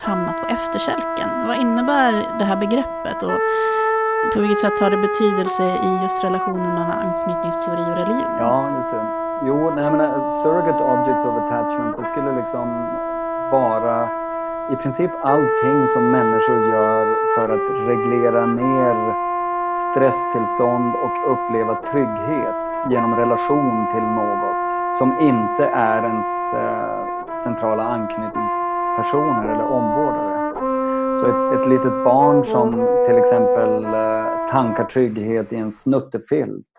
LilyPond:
\new Staff \with { instrumentName = "trombone" } { \time 4/4 \tempo 4 = 55 e'2. a'4 | gis'4 fis'4 e'2~ | e'4 d'2 e'4~ | e'2 a'2 |
g'4 f'2. | e'4 f'2.~ | f'4 e'4 f'4 d'4 | c'4. b16 a16 b4 e'4 | }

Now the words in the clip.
hamnat på efterkälken. Vad innebär det här begreppet och på vilket sätt har det betydelse i just relationen mellan anknytningsteori och religion? Ja, just det. Jo, nej, men surrogate objects of attachment, det skulle liksom vara i princip allting som människor gör för att reglera ner stresstillstånd och uppleva trygghet genom relation till något som inte är ens eh, centrala anknytningspersoner eller omvårdare. Så ett, ett litet barn som till exempel eh, tankar trygghet i en snuttefilt